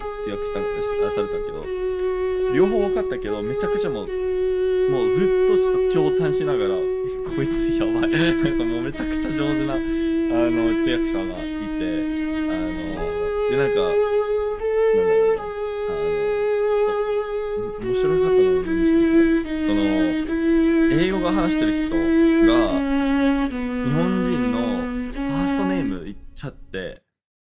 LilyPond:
\new Staff \with { instrumentName = "viola" } { \time 4/4 \tempo 4 = 74 gis'2 fis'2 | gis'4 fis'2.~ | fis'4 e'2 dis'4 | e'2 dis'2 |
gis'2 a'4 gis'4~ | gis'2 fis'4 e'4 | dis'4 e'4 dis'4 e'4 | cis'4 b2 cis'4 | }